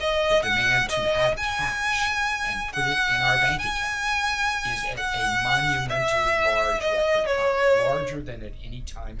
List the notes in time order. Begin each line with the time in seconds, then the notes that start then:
0.00 D#5
0.42 F#5
0.89 D#5
1.37 G#5
2.72 F#5
3.58 G#5
4.96 F#5
5.89 E5
6.80 D#5
7.26 C#5